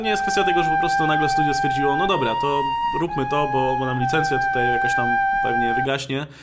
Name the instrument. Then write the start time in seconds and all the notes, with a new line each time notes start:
flute
0.00 G5
2.08 A#5
3.07 G#5
3.99 G5